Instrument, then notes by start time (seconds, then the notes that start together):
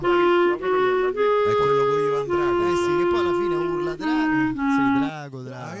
clarinet
0.01 F4
0.58 F#4
1.13 G#4
2.26 F4
3.99 D#4
4.54 C#4